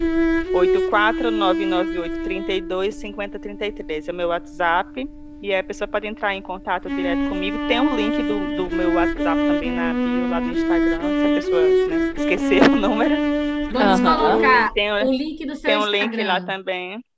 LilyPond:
\new Staff \with { instrumentName = "viola" } { \time 4/4 \tempo 4 = 131 e'4 fis'4 e'2~ | e'2 d'2~ | d'1~ | d'2. cis'4 |
d'2. e'4 | d'4 b2 e'4 | d'4 fis'4 e'8 d'8 cis'4 | d'2 b4 a4 | }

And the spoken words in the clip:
84 998 32 50 33 é o meu WhatsApp. E aí a pessoa pode entrar em contato direto comigo. Tem um link do, do meu WhatsApp também na bio lá do Instagram, se a pessoa né, esquecer o número. Vamos uhum. colocar tem o, o link do seu Tem um link lá também.